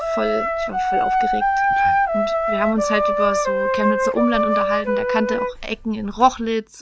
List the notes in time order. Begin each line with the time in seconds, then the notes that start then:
0.00 E5
0.71 F#5
1.39 G5
2.06 E5
2.77 D5
3.45 C5
4.15 D5
4.84 B4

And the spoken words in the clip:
voll, ich war voll aufgeregt. Und wir haben uns halt über so Chemnitzer Umland unterhalten. Der kannte auch Ecken in Rochlitz